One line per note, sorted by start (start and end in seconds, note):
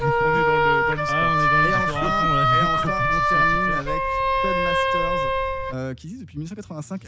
0.00 0.95 A#4
0.97 1.92 D5
1.94 2.86 D#5
2.86 3.81 D5
3.86 5.74 C5